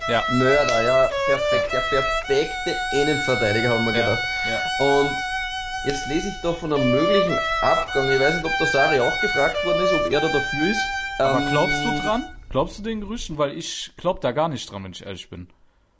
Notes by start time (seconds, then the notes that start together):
0.00 E5
1.11 C#5
1.37 D5
1.69 E5
2.24 F#5
6.75 D5
7.29 E5
7.87 F#5
8.44 G5
8.99 F#5
9.54 D5
10.11 G5
11.23 F#5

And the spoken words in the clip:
Ja. Mörder, ja, perfekt. Ja. Der perfekte Innenverteidiger, haben wir ja. gedacht. Ja. Und jetzt lese ich da von einem möglichen Abgang. Ich weiß nicht, ob der Sari auch gefragt worden ist, ob er da dafür ist. Aber ähm, glaubst du dran? Glaubst du den Gerüchten? Weil ich glaub da gar nicht dran, wenn ich ehrlich bin.